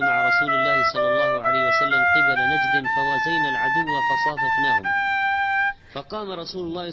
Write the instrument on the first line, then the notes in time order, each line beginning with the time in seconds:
trumpet
0.00 F5
0.46 E5
0.95 D5
1.43 E5
1.90 F5
2.35 G5
2.83 A5
3.86 A#5
4.36 A5
4.83 G5